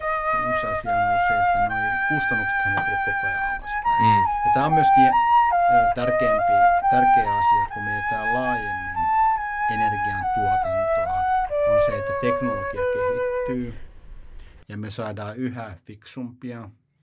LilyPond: \new Staff \with { instrumentName = "flute" } { \time 4/4 \tempo 4 = 141 dis''2 f''2 | g''1~ | g''8 gis''8 ais''4 gis''4 g''4 | ais''4 f''4 dis''4 f''4 |
g''4 ais''4 gis''2~ | gis''4 a''4 gis''2 | fis''4 e''4 fis''4 d''4 | cis''2 b'2 | }